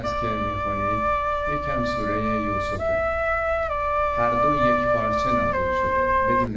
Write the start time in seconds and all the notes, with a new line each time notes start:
0.02 D5
2.78 E5
3.69 D5
5.52 C5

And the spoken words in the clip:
است که می‌خونید یکی هم سوره یوسفه. هر دو یک پارچه نازل شده بدون